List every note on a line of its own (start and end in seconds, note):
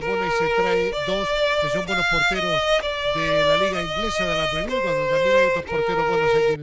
0.00 0.92 A#4
0.92 1.86 D5
1.87 2.34 F5
2.34 2.81 D#5
2.82 3.73 D5
3.73 4.66 D#5
4.69 5.62 C5
5.67 6.56 A#4